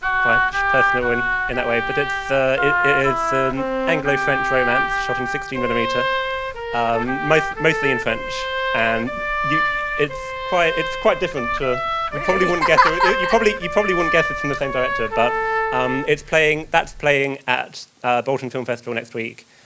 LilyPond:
\new Staff \with { instrumentName = "oboe" } { \time 4/4 \tempo 4 = 119 fis'4 g'4 fis'4 g'4~ | g'4 f'4 e'4 c'4 | g'2. c''4~ | c''4 ais'8. a'16 g'4 a'4 |
c''2 d''2 | c''2~ c''8 d''8 e''4 | d''4 c''2 d''4~ | d''4 cis''4 a'2 | }